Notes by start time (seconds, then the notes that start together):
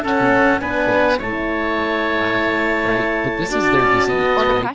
0.00 C#4 A4 F#5
0.59 B3 D4 B4 G#5
1.18 A3 E4 C#5 A5
3.48 D4 F#4 D5
3.82 C#4
4.07 B3 D#5